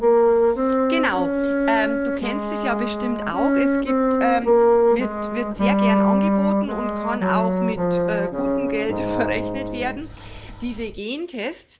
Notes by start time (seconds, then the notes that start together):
0.00 A#3
0.54 C4
1.11 C#4
2.20 G#3
3.32 C#4
3.84 C4
4.44 A#3
4.98 G#3
5.58 G3
6.66 G#3
7.19 F#3
7.76 F3
8.31 C#3
8.87 G#2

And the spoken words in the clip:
Genau. Ähm, du kennst es ja bestimmt auch. Es gibt ähm, wird, wird sehr gern angeboten und kann auch mit äh, gutem Geld verrechnet werden. Diese Gentests,